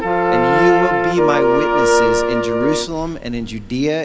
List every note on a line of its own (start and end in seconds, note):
0.00 1.16 F3
0.00 2.89 F4
0.00 1.14 A4
0.00 1.16 F5
1.16 2.87 A#3
1.16 2.87 A#4
1.16 2.88 D5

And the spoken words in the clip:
And you will be my witnesses in Jerusalem and in Judea